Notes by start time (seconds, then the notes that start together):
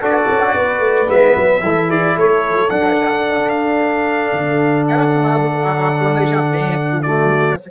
0.00 D4 F#4 A4 D5
0.30 C#4
0.54 B3 B4
0.79 A3
1.07 G#3 B3 E5
1.35 F#3
1.61 E3 E4 A4
1.87 G#4 D5
2.15 A3 A4 C#5
2.70 D4 F#5
3.49 F5
4.32 D3
4.88 F#5
7.02 A3 F#4 D5